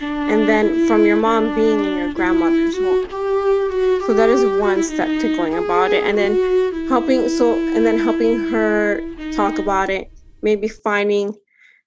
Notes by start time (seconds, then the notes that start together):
0.00 D4
0.61 E4
1.24 D4
2.16 E4
2.73 F#4
3.11 G4
3.69 F#4
4.00 G4
4.61 F#4
4.75 E4
4.88 D#4
5.52 G#4
6.13 F#4
6.72 E4
9.17 D#4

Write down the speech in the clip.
and then from your mom being in your grandmother's womb. So that is one step to going about it and then helping so and then helping her talk about it maybe finding